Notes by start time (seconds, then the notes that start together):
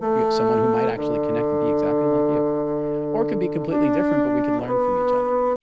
0.00 A3
0.96 D3
3.69 D4
4.66 B3